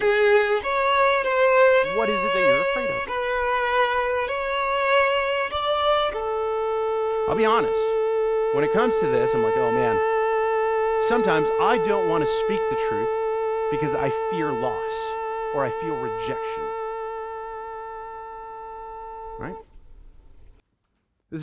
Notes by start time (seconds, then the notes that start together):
0.00 G#4
0.63 C#5
1.24 C5
1.84 C#5
3.08 B4
4.27 C#5
5.50 D5
6.13 A4